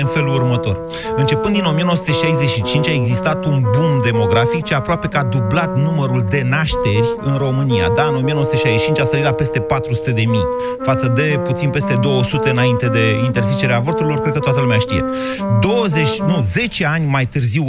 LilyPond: \new Staff \with { instrumentName = "bassoon" } { \time 4/4 \tempo 4 = 117 e2 a4 fis4 | e4 b,4 fis4 b4 | ais4 gis4 fis2~ | fis4 b8 ais8 gis4 ais4 |
dis1 | b4 c'4 f4 g4 | a8 b8 c'4 g4 a4 | b4 c'4 g4 a8 g8 | }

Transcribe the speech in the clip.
în felul următor. Începând din 1965 a existat un boom demografic ce aproape că a dublat numărul de nașteri în România. Da, în 1965 a sărit la peste 400 de mii, față de puțin peste 200 înainte de interzicerea avorturilor, cred că toată lumea știe. 20, nu, 10 ani mai târziu,